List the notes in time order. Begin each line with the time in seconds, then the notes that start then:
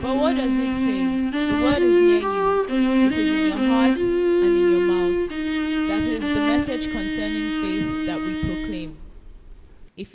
0.00 C4
1.32 D4
1.76 F4
2.21 G4
2.68 C4
3.10 D#4
3.57 C4
3.95 F4
5.29 D#4
6.21 D4
6.66 D#4